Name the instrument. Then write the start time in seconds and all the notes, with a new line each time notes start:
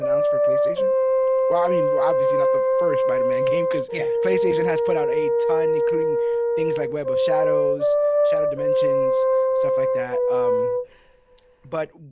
horn
0.00 D5
0.76 C5
3.88 A#4
7.03 C5
7.79 D5
8.56 C5
10.09 B4